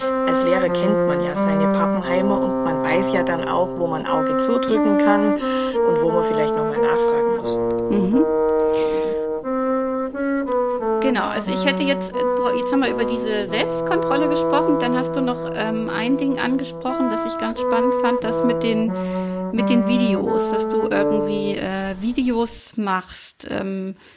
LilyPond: \new Staff \with { instrumentName = "bassoon" } { \time 4/4 \tempo 4 = 89 c'4 f4 g4 c4~ | c2 c'4 d'4 | c'8 ais8 a4 ais4 ais,4 | dis2 c'4 cis'8 b8 |
a8 gis8 fis4 b4 b,4 | e1~ | e4 e'4 b4 e4 | fis4 g4 a4 d4 | }